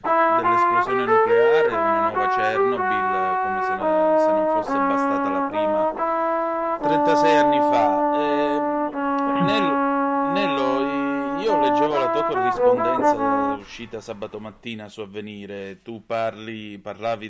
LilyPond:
\new Staff \with { instrumentName = "trombone" } { \time 4/4 \tempo 4 = 141 e'4 f'4 g'8 a'8 ais'4 | e'4 fis'4 g'8 fis'4.~ | fis'4 dis'2 cis'4~ | cis'4 dis'4 e'2 |
d'1~ | d'4 cis'2.~ | cis'2. d'4 | e'4 fis'8 b8 e'8 d'8 cis'4 | }